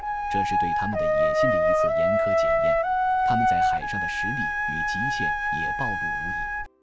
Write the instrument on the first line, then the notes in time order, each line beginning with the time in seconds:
flute
0.00 G#5
0.93 D#5
1.87 E5
2.82 F#5
3.80 G#5